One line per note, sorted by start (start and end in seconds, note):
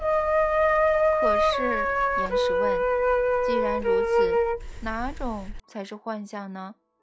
0.00 1.52 D#5
1.52 2.28 C#5
2.29 3.81 B4
3.83 4.59 A#4